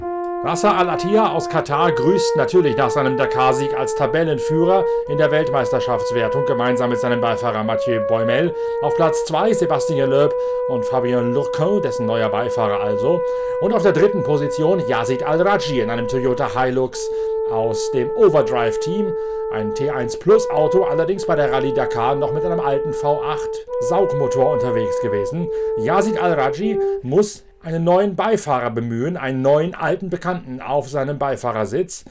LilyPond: \new Staff \with { instrumentName = "horn" } { \time 4/4 \tempo 4 = 71 f'2 ais'4 a'4~ | a'4 ais'4 b'2~ | b'4 cis''4 ais'4 b'4~ | b'1~ |
b'1 | a'1 | b'4 a'2. | b'2 a'4. g'8 | }